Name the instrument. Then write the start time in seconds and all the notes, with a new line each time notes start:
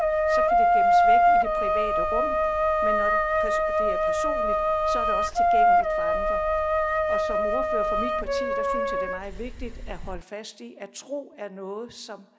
flute
0.00 D#5
0.48 F5
1.43 D#5
5.35 F5
5.82 D#5
8.25 C#5